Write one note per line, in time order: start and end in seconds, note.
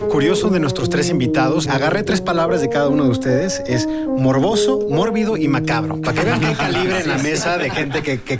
0.00 0.40 G#3
0.42 0.81 F#3
0.81 1.21 F3
1.21 1.62 D#3
1.65 2.05 C#3
2.06 2.45 F#3
2.45 2.84 A#3
2.84 3.25 C4
3.28 3.69 C#4
3.70 4.06 D#4
4.06 4.47 C4
4.49 4.90 G#3
4.90 5.30 A#3
5.30 6.52 D#3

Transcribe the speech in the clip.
Curioso de nuestros tres invitados, agarré tres palabras de cada uno de ustedes, es morboso, mórbido y macabro, para que vean hay calibre en la mesa de gente que, que